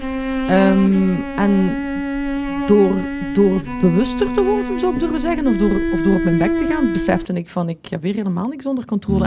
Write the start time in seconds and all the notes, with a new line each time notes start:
0.00 C4
0.91 C#4
3.64 B3
5.45 E4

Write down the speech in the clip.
Ehm, en door, door bewuster te worden, zou ik durven zeggen, of door, of door op mijn bek te gaan, besefte ik van, ik heb weer helemaal niks onder controle.